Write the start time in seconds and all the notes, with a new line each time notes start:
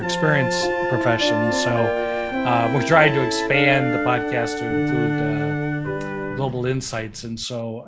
0.00 F3 F4 C5 A5
0.60 F4
0.89 E4
1.17 D4 D5
1.49 C4
1.76 A#3 G5
2.31 C4 E4 C5
2.62 A#4
2.90 C#4 A4 A5
3.51 D4 F5
4.10 F#5
4.68 D3
5.83 G3 G4 B4